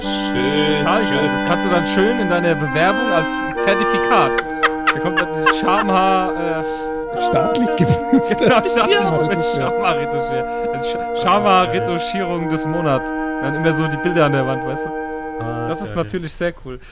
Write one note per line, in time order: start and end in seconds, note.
0.00 2.64 G3
0.00 2.65 D4
0.00 2.65 B4
0.00 7.06 G5
2.64 3.52 C4
2.64 3.54 D#4
2.64 3.53 C5
3.53 4.41 A#3
3.53 4.42 F4
3.53 4.41 D5
4.41 7.06 D#3
4.41 7.05 D#4
4.41 15.88 A#4
7.05 12.37 A#3
7.05 12.35 D4
7.05 12.35 F5
12.35 15.88 D#4
12.35 14.13 D#4
12.35 15.89 G5
14.13 15.90 D#3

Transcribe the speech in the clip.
Schön. Total geil. Das kannst du dann schön in deiner Bewerbung als Zertifikat. Da kommt dann die Schamhaar, äh, Staatlich geprüft. genau, Schamhaarretoucheur. Schamhaarretouchier. Also Sch Schamhaarretouchierung des Monats. Dann immer so die Bilder an der Wand, weißt du? Das ist natürlich sehr cool.